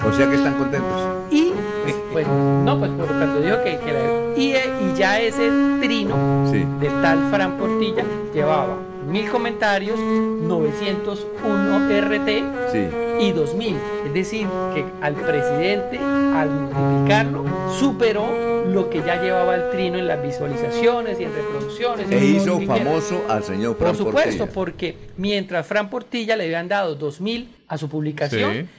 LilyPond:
\new Staff \with { instrumentName = "double bass" } { \time 4/4 \tempo 4 = 79 cis'4 fis4 gis4 cis4 | cis'8 b8 ais4 c'4 cis'4 | cis4 cis'4 a8 gis8 fis4 | gis4 a4 gis4 cis'4~ |
cis'8 b8 ais4 gis4 fis4 | b4 cis'4 cis4 fis4 | ais4 b2 ais4 | gis4 g4 gis2 | }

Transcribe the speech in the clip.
O sea que están contentos. Y pues, pues no, pues por cuando dijo que, que la- y, eh, y ya ese trino Sí. del tal Fran Portilla llevaba mil comentarios, 901 RT Sí. y 2000. Es decir, que al presidente, al multiplicarlo, superó lo que ya llevaba el trino en las visualizaciones y en reproducciones. y E en hizo quiera. famoso al señor Fran Por supuesto, Portilla. porque mientras Fran Portilla le habían dado 2.000 a su publicación, Sí.